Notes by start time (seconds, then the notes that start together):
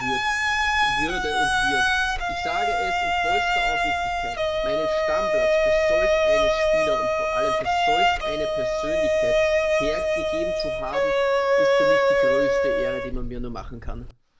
0.00 G#5
1.08 F#5
2.20 F5
4.36 D#5
7.64 F5
8.20 D#5
10.92 C#5